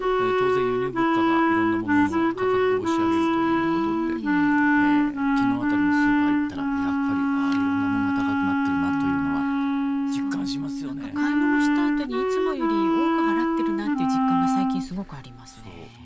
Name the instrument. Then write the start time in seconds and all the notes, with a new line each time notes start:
clarinet
0.00 F#4
0.93 E4
1.85 D4
2.09 E4
2.35 F#4
2.80 E4
4.21 D4
5.12 C#4
5.58 D4
6.51 C#4
11.13 D4
12.08 F#4
12.57 E4
13.83 D4
13.94 C4